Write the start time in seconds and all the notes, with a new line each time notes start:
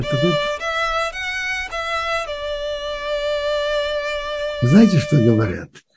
0.02 D5
0.59 E5
1.12 F#5
1.71 E5
2.26 D5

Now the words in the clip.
это выбор. Знаете, что говорят?